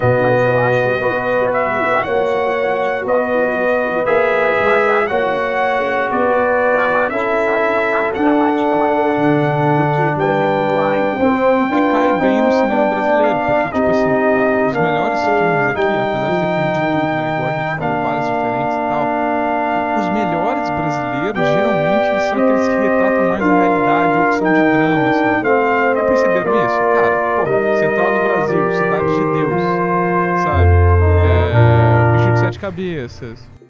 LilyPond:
<<
  \new Staff \with { instrumentName = "trumpet" } { \time 4/4 \tempo 4 = 59 dis''4. e''8 fis''4 dis''4 | e''4 fis''4 d''4 e''4 | fis''2 g''2~ | g''4 f''8 dis''4 f''4 g''8~ |
g''4. f''2~ f''8~ | f''4 g''4 dis''4 f''4 | g''4 f''8 dis''8 d''4 dis''4 | d''8 c''2~ c''8 ais'4 | }
  \new Staff \with { instrumentName = "horn" } { \time 4/4 fis'4 b'4 cis''4 b'4~ | b'4 cis''4 b'4 a'4~ | a'2 b'4 c''8 b'8 | c''8 d''4 g'4 ais'4.~ |
ais'1~ | ais'4 d''4 c''4 ais'4~ | ais'4 c''4 ais'2~ | ais'2 a'4 f'4 | }
  \new Staff \with { instrumentName = "trombone" } { \time 4/4 b4 fis'2. | gis'4 fis'2 e'4 | d'2. c'8 f'8 | dis'8 d'4 dis'4 d'4 dis'8~ |
dis'4. d'2~ d'8~ | d'4 g'2 f'4 | dis'8 d'8 c'4 f'4 dis'8 f'8 | g'4 f'4. dis'8 d'4 | }
  \new Staff \with { instrumentName = "tuba" } { \time 4/4 b,4 b4 ais4 b4 | ais8 gis8 ais4 b4 cis'4 | d'4 d4 g4 c'8 d'8 | c'8 b4 c'4 ais8 gis8 g8 |
f8 dis4 ais2~ ais8~ | ais4 b4 c'4 d'4 | dis'4 a4 ais4 g4 | f8 dis8 f4 f,4 ais,4 | }
>>